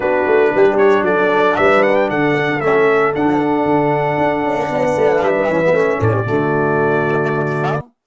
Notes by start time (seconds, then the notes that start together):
0.00 B3 D4 F#4 B4
0.26 A3
0.53 G3 G4
0.77 C#5
1.02 F#3 A4 D5
1.56 G3 B4 E5
1.82 F#5
1.95 G5
2.09 D3 A4 F#5
2.60 A3 C#4 E5
3.14 D4 F#5
3.64 D3
4.17 D4
4.43 C#4
4.69 B3 B4
4.96 A3
5.22 G3 E5
5.48 E3 C#4
5.62 B3
5.72 A3 C#4
5.99 A2 A4 D5
6.11 G4
6.24 D3 A3 F#4